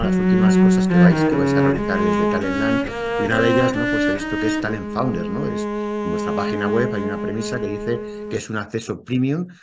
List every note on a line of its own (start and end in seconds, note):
0.01 0.89 F#3
0.89 1.11 F3
1.11 1.31 D#3
1.31 1.75 C#3
1.76 2.42 G#3
2.42 2.86 C#4
2.87 3.30 A#3
3.30 3.73 C4
3.73 4.18 D4
4.19 4.63 D#4
4.63 8.38 G#3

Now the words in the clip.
A las últimas cosas que vais, que vais a realizar desde Talentland y una de ellas, ¿no? Pues he visto que es Talent Founders, ¿no? Es en vuestra página web hay una premisa que dice que es un acceso premium